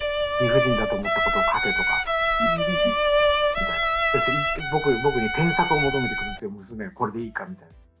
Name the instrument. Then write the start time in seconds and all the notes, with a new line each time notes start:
violin
0.00 D5
1.04 E5
1.53 F#5
2.06 E5
2.57 D5
3.55 E5
4.59 F#5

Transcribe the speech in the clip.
理不尽だと思ったことを書けとか、みたいな。僕僕に添削を求めてくるんですよ娘これでいいかみたいな。